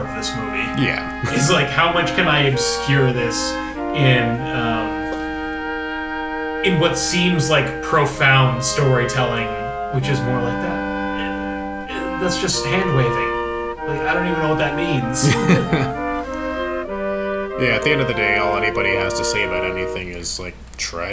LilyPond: <<
  \new Staff \with { instrumentName = "flute" } { \time 4/4 \tempo 4 = 96 dis''2 f''2 | g''4 gis''4 f''4 g''4~ | g''1~ | g''4 dis''2 f''4 |
g''1 | ais''2 g''2~ | g''4 f''4 dis''4 d''4 | dis''4 f''4 d''4 dis''4 | }
  \new Staff \with { instrumentName = "oboe" } { \time 4/4 gis'1 | cis''4 c''4 ais'2~ | ais'1~ | ais'4 c''2. |
b'2. c''4 | d''2 ais'2 | dis''4. d''8 c''4 b'4 | c''2 ais'2 | }
  \new Staff \with { instrumentName = "clarinet" } { \time 4/4 c'2 cis'4 dis'4 | ais'4 dis'4 f'4 dis'4~ | dis'1~ | dis'2 gis'2 |
d'2. dis'4 | f'2 dis'4. f'8 | dis'8 d'8 c'8 d'8 dis'8 f'8 g'4~ | g'4 f'2 fis'4 | }
  \new Staff \with { instrumentName = "bassoon" } { \time 4/4 gis2 cis'4 c'4 | ais4 c'4 d'4 dis'4~ | dis'4 dis2.~ | dis4 gis2. |
g2. c'4 | ais2 dis4 dis'8 d'8 | c'8 ais8 a8 b8 c'4 g4 | c'8 ais8 a4 ais4 dis4 | }
>>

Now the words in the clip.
of this movie. Yeah, is like how much can I obscure this in um, in what seems like profound storytelling, which is more like that. That's just hand waving. Like I don't even know what that means. yeah, at the end of the day, all anybody has to say about anything is like try